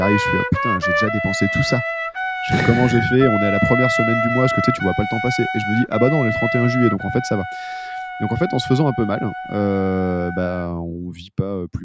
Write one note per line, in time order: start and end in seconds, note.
0.00 0.52 B4
0.53 0.80 C#5
0.81 1.06 D5
1.06 2.14 E5
2.14 3.19 F#5
3.19 4.79 E5
4.79 5.86 F#5
5.91 6.98 E5
6.98 10.69 F#5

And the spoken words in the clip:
arrivent. Je fais, «Oh, putain, j'ai déjà dépensé tout ça. Comment j'ai fait? On est à la première semaine du mois, parce que tu sais, tu vois pas le temps passer? Et je me dis, ah bah non, on est le 31 juillet, donc en fait, ça va. Donc en fait, en se faisant un peu mal, euh, bah, on vit pas plus